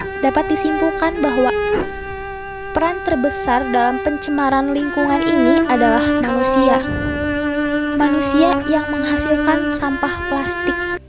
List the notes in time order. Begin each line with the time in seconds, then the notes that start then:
0.00 G4
1.15 G#4
1.81 G4
4.80 F4
5.07 E4
5.64 D4
6.26 C4
6.81 D4
8.02 C#4
8.61 D4
9.81 F4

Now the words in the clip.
dapat disimpulkan bahwa Peran terbesar dalam pencemaran lingkungan ini adalah manusia. Manusia yang menghasilkan sampah plastik,